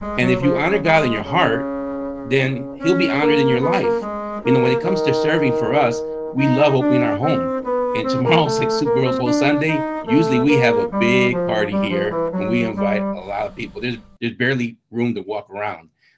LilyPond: \new Staff \with { instrumentName = "bassoon" } { \time 4/4 \tempo 4 = 146 gis8 fis8 f8 cis8 gis4 cis4~ | cis2~ cis8. cis'4 ais16~ | ais8. b8 ais8 gis4 ais4 dis16~ | dis2.~ dis8 dis'8~ |
dis'8 d'4 c'4 b4 c'8 | ais8 a4 ais8 c'8 d'4 dis'8~ | dis'8 a4 ais4 g4 f8~ | f8 g8 f8 e8 fis4 g4 | }